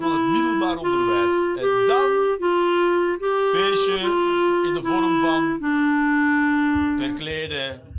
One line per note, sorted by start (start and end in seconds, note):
0.00 0.79 E4
0.81 1.59 F4
1.59 2.38 G4
2.38 3.18 F4
3.19 3.99 G4
4.00 4.80 F4
4.81 5.59 E4
5.59 7.19 D4